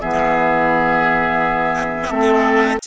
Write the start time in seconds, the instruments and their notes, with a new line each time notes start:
0.00 bassoon E3, clarinet B3, oboe G#4, flute E5
2.09 bassoon A3, clarinet C4, oboe A4